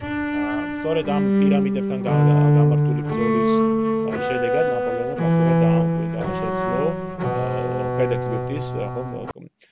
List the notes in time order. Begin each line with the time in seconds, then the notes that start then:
0.00 D4
1.03 G3
2.07 D3
3.10 A3
4.15 B3
5.19 E3
6.24 F#3
7.22 B2